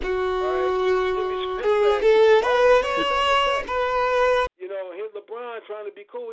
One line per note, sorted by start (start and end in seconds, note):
0.02 1.62 F#4
1.62 2.02 G#4
2.02 2.42 A4
2.42 2.82 B4
2.82 3.63 C#5
3.67 4.47 B4